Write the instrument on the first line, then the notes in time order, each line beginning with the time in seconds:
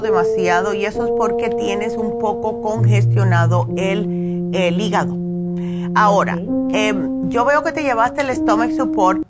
tuba
0.00 A3
0.94 A#3
2.76 A#2
3.67 F3
6.47 C4
7.35 C#4
8.32 D#4